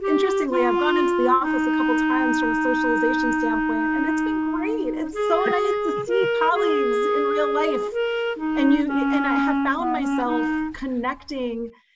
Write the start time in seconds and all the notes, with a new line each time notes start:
0.00 G4
0.49 F4
1.39 D#4
5.12 G#4
6.06 A#4
6.52 G#4
7.92 A#4
8.36 D#4
8.85 C#4
9.77 B3
9.99 C#4
10.24 D#4